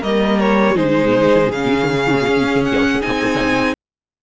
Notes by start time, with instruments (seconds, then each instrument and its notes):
0.00 cello G3, viola A#3, violin A#4 D#5
0.39 violin C#5
0.75 cello G#3, viola D#4, violin G#4 C5
1.50 cello C#3, viola C#4, violin F5
2.27 cello C#4
2.64 violin F#5
3.01 cello C4, viola D#4, violin G#5